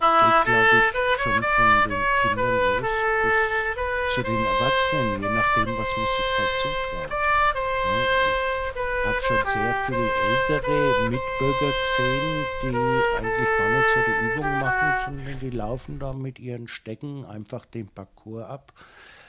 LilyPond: \new Staff \with { instrumentName = "oboe" } { \time 4/4 \tempo 4 = 127 e'4 a'4 b'8 cis''8 d''4 | cis''4 b'4 a'2 | b'4 c''2 d''4 | c''2. d''4 |
c''2~ c''8 b'4 c''8 | g'4 c''4. b'4 c''8~ | c''2. ais'4 | a'2~ a'8 g'8 fis'4 | }